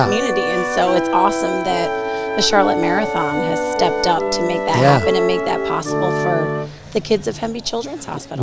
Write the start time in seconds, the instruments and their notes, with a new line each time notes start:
0.00 tuba B3, trombone F#4, horn B4, trumpet D5
0.82 trombone E4, tuba E4, trumpet G5
1.67 tuba C#4, horn A4
2.50 tuba D4, trombone D4, trumpet F#5
2.95 tuba C#4
3.34 tuba B3, horn B4
3.75 tuba A3
4.15 tuba G3, trumpet E5
5.00 tuba A3, trombone C#4, horn A4
5.41 horn G4
5.82 tuba D3, trombone A3, horn F#4, trumpet D5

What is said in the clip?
our community. And so it's awesome that the Charlotte Marathon has stepped up to make that Yeah. happen and make that possible for the kids of Hemby Children's Hospital.